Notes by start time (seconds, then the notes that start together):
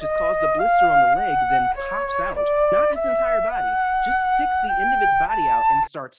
0.00 D#5
0.58 F5
1.15 F#5
1.75 C#5
2.35 D5
2.94 E5
3.50 F#5
4.67 G5
5.27 A5